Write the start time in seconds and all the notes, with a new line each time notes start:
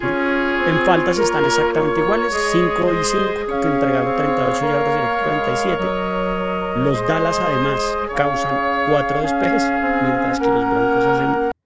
0.00 C#4 F4 G#4 C#5
0.57 C4
1.15 A#3 A#4
1.75 C#5
2.31 G#3 G#4 D#5
2.86 C5
3.47 C#4 C#5 F5
4.04 C4
4.60 A#3 A#4
5.20 G#3
5.78 F#3 D#5
6.93 G#3 G#4 C5
8.08 C#3 C#5 F5
9.21 C#4 G#4
9.81 C4
10.38 A#3 A#4 F#5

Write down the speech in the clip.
En faltas están exactamente iguales, 5 y 5, que entregaron 38 yardas y el otro 37. Los Dallas además causan 4 despejes, mientras que los Broncos hacen